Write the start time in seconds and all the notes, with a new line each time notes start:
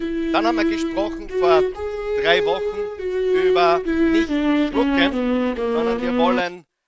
0.00 E4
1.29 F#4
1.75 G#4
2.98 F#4
3.85 E4
4.28 D4
4.73 C#4
5.12 B3
5.56 A#3
5.99 B3